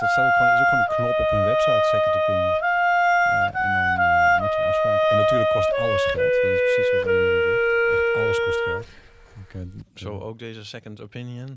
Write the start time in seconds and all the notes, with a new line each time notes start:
0.00 F5
0.87 D#5
2.61 F5
3.53 F#5
3.97 F5
4.39 D#5
5.72 C#5
6.16 B4
7.05 A#4